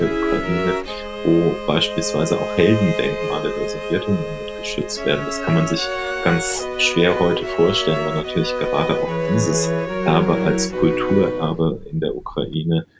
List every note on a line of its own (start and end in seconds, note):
0.00 0.86 C#4
0.00 0.42 E4
0.00 0.42 G#4
0.00 0.82 E5
0.42 0.84 F#4
0.42 0.84 A#4
0.84 4.96 G#3
0.84 5.79 G#4
0.84 4.94 C5
0.84 4.96 D#5
4.94 5.78 C#4
4.94 6.59 C#5
4.94 5.76 E5
5.76 6.58 A#3
5.76 9.04 F#4
5.76 6.58 F#5
6.58 7.40 B3
6.58 7.43 B4
6.58 7.40 D#5
7.41 8.24 A#3
7.41 8.25 C#5
7.41 8.23 E5
8.23 9.06 B3
8.23 9.87 B4
8.23 9.05 D#5
9.04 9.88 E3
9.04 9.86 G#4
9.04 10.71 C#5
9.86 10.71 F#3
9.86 10.27 F#4
9.86 10.69 A#4
10.30 10.71 E4
10.70 11.53 B2
10.70 11.54 D#4
10.70 11.52 F#4
10.70 11.54 B4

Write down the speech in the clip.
der Ukraine, wo beispielsweise auch Heldendenkmale der Sowjetunion mit geschützt werden. Das kann man sich ganz schwer heute vorstellen, weil natürlich gerade auch dieses Erbe als Kulturerbe in der Ukraine